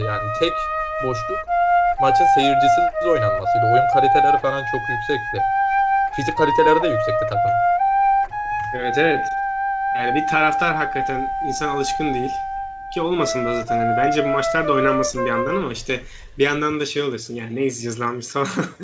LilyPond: \new Staff \with { instrumentName = "flute" } { \time 4/4 \tempo 4 = 123 dis''2. f''4 | g''4 f''4 dis''4 f''4 | g''4 gis''2 g''4~ | g''8 gis''8 ais''4 dis''4 f''4 |
g''4 gis''4 g''2~ | g''1~ | g''2. e''4 | f''4 e''4 d''4 c''4 | }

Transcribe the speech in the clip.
Yani tek boşluk maçın seyircisiz oynanmasıydı. Oyun kaliteleri falan çok yüksekti. Fizik kaliteleri de yüksekti takım. Evet evet. Yani bir taraftar hakikaten insan alışkın değil. Ki olmasın da zaten hani bence bu maçlar da oynanmasın bir yandan ama işte bir yandan da şey olursun yani ne izleyeceğiz lan biz falan.